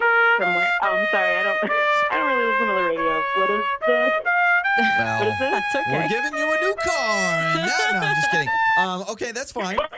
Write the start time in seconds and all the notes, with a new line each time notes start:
0.00 A#4
0.40 F5
0.83 D#5
1.68 D5
2.10 C5
2.95 C#5
3.81 D#5
4.24 F5
4.63 G5
5.05 G#5
6.32 D#5
6.77 E5
7.62 F#5
8.01 G#5
8.45 A5